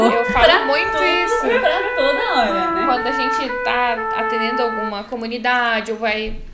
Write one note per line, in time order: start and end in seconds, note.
0.00 0.49 B4
0.51 1.49 A4
1.51 2.49 B4
2.49 2.95 E4
2.95 3.44 A4
3.47 3.96 B4
3.96 4.94 A4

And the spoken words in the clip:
amigo Eu falo muito tudo, isso. Pra toda hora, né? Quando a gente tá atendendo alguma comunidade ou vai